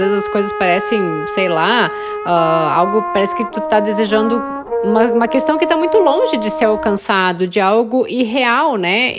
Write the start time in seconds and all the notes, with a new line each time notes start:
0.00 G#4
2.35 F4
3.51 D#4
4.08 C#4
4.68 A#3
5.24 D#4